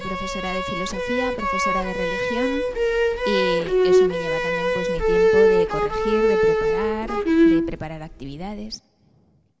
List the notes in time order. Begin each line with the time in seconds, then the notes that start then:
0.00 C#5
0.93 B4
1.39 C#5
1.83 B4
2.75 A#4
3.17 B4
3.66 F#4
4.09 B4
4.99 A4
5.69 G#4
5.89 A4
7.07 G#4
7.25 E4